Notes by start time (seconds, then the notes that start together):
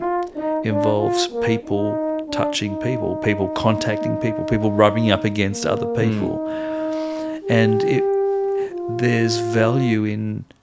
0.00 F4
0.35 D#4
0.68 D4
0.96 F4
1.29 A#3
1.62 D#4
2.27 D4
2.56 D#4
5.48 A#3
6.13 D#4
7.42 G4
8.69 F4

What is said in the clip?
involves people touching people, people contacting people, people rubbing up against other people. And it there's value in